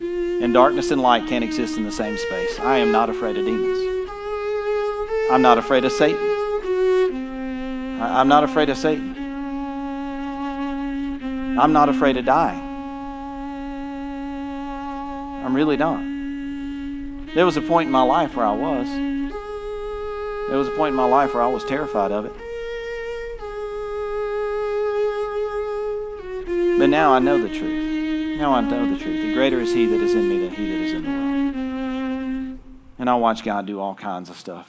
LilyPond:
\new Staff \with { instrumentName = "viola" } { \time 4/4 \tempo 4 = 59 f'4 dis'4 ais'8 gis'8 fis'4 | gis'4 a'8 gis'4 fis'8 c'4~ | c'4 cis'2 c'4 | cis'1~ |
cis'4 dis'4 cis'4 gis'4~ | gis'2 ais'4 gis'4~ | gis'4.~ gis'16 fis'16 f'8 g'16 f'16 dis'4 | cis'8 dis'8 f'4 dis'8 cis'8 c'4 | }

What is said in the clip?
And darkness and light can't exist in the same space. I am not afraid of demons. I'm not afraid of Satan. I'm not afraid of Satan. I'm not afraid of dying. I'm really not. There was a point in my life where I was. There was a point in my life where I was terrified of it. But now I know the truth. Now I know the truth. The greater is He that is in me than He that is in the world. And I watch God do all kinds of stuff.